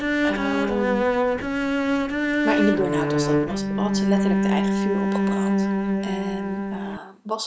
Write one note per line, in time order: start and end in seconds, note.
0.00 0.35 D4
0.35 0.68 C#4
0.68 1.37 B3
1.41 2.10 C#4
2.10 2.77 D4
2.77 3.47 D3
3.49 6.97 G3